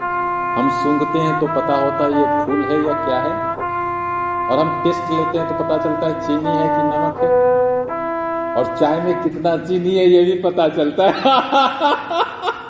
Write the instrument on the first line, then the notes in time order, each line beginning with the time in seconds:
trombone
0.00 F4
1.44 E4
2.11 D4
2.48 G4
2.87 E4
3.59 F4
5.35 E4
6.42 D4
7.17 B3
7.88 E4